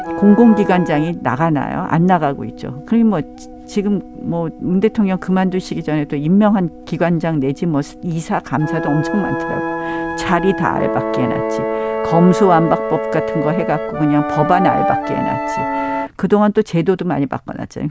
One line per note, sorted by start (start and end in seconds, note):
0.00 1.07 E3
0.00 1.08 E4
0.00 10.71 B4
0.00 1.09 G#5
1.07 8.57 B3
1.07 8.58 D#4
1.07 8.58 F#5
8.58 10.73 E3
8.58 11.80 E4
8.58 10.72 G#5
10.73 13.94 A3
10.73 13.91 C#5
10.73 13.94 E5
11.80 16.07 A4
13.91 15.54 D4
13.91 14.98 D5
13.91 14.47 F#5
14.50 15.00 G5
15.00 16.07 E5
15.00 16.07 A5
15.54 16.07 C#4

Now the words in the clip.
공공기관장이 나가나요? 안 나가고 있죠. 그러니 뭐 지금 뭐 문 대통령 그만두시기 전에 또 임명한 기관장 내지 뭐 이사 감사도 엄청 많더라고. 자리 다 알받게 해놨지. 검수완박법 같은 거 해갖고 그냥 법안 알받게 해놨지. 그동안 또 제도도 많이 바꿔놨잖아요.